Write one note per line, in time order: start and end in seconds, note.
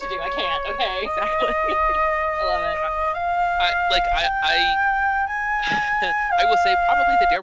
0.00 1.04 C#5
1.04 3.13 D#5
3.13 4.19 F5
4.21 5.26 G5
5.26 6.31 G#5
6.31 7.36 F5